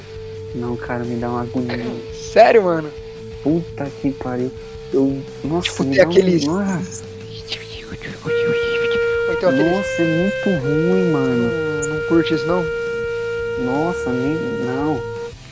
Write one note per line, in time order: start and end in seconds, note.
0.00 8.24 A4
8.24 9.42 A#4
9.43 10.60 C5
10.60 15.31 A#4